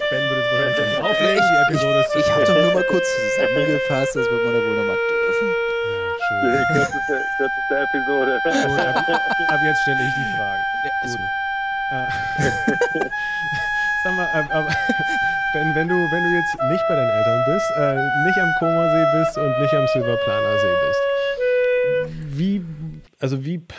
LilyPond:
\new Staff \with { instrumentName = "clarinet" } { \time 4/4 \tempo 4 = 87 d''4. dis''8 f''8 dis''8 d''4 | c''2 ais'2~ | ais'4 f''4 g''2~ | g''1~ |
g''2. gis''4~ | gis''4 g''2 gis''4 | e''2 fis''4 e''4 | dis''4 cis''2 b'4 | }